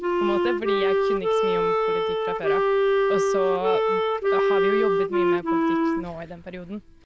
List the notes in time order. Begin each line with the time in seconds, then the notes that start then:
0.00 F4
0.62 G4
1.21 A4
2.42 G4
3.60 A4
4.21 G4
5.09 F4
5.42 E4